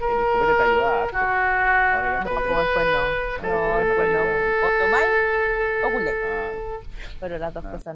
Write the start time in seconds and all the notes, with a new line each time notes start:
0.00 A#4
1.12 F#4
2.25 B4
3.42 A4